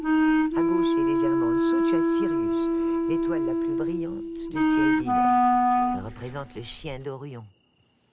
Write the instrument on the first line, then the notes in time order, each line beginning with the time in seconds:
clarinet
0.00 D#4
0.48 E4
4.52 D#4
5.03 B3